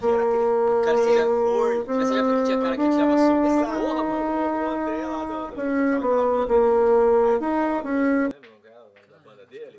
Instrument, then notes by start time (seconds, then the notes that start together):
bassoon
0.01 A#3
1.86 C4
2.76 D4
3.67 D#4
5.56 C#4
6.00 B3
6.48 A#3
7.39 D#4
7.83 C#4